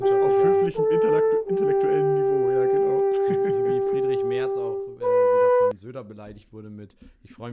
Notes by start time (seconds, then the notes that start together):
0.00 G4
0.75 A4
1.46 G4
5.00 B4